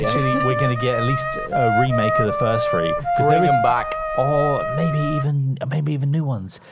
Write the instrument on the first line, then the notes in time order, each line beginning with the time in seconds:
flute
0.02 D5
0.74 D#5
1.50 F5
1.88 D#5
2.26 D5
3.03 F5
3.74 D#5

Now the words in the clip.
eventually we're going to get at least a remake of the first three. 'Cause Bring there is- them back. Or maybe even maybe even new ones.